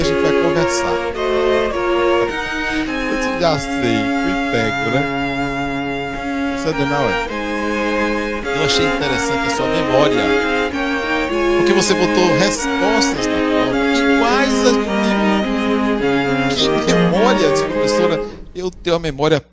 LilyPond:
<<
  \new Staff \with { instrumentName = "violin" } { \time 4/4 \tempo 4 = 105 cis''2 dis''4 cis''4 | fis''4 gis''4 f''2~ | f''2.~ f''8. g''16~ | g''8. gis''2 f''4 fis''16~ |
fis''16 f''8 dis''4 f''4 g''4 gis''16~ | gis''2 fis''4 dis''4 | f''4 dis''2. | f''4 dis''4 cis''4 c''4 | }
  \new Staff \with { instrumentName = "violin" } { \time 4/4 gis'4 ais'4 c''4 ais'4~ | ais'4 gis'2.~ | gis'2.~ gis'8. ais'16~ | ais'8. c''2 gis'4 ais'16~ |
ais'4~ ais'16 gis'4. cis''4~ cis''16~ | cis''8. c''4~ c''16 ais'4 gis'4~ | gis'2 ais'4 gis'4~ | gis'4 g'8 gis'8 ais'8 g'8 gis'4 | }
  \new Staff \with { instrumentName = "viola" } { \time 4/4 f'2 fis'4 f'4 | dis'2 cis'2~ | cis'1~ | cis'8. dis'2 cis'4~ cis'16~ |
cis'8. dis'2 cis'8 dis'8 f'16~ | f'8. dis'4~ dis'16 cis'4 dis'4 | cis'4 c'4 ais8 dis'8 c'4 | cis'8 c'8 ais4 dis'2 | }
  \new Staff \with { instrumentName = "cello" } { \time 4/4 cis'4 ais4 a4 ais4 | dis'4 c'4 cis'2 | cis2~ cis8. cis'4 ais16~ | ais8. gis2 cis'8 c'8 ais16~ |
ais8. c'4 cis'8 c'8 ais4 gis16~ | gis2 ais4 c'4 | cis'4 gis4 g4 gis4 | cis4 dis8 f8 g8 dis8 gis4 | }
>>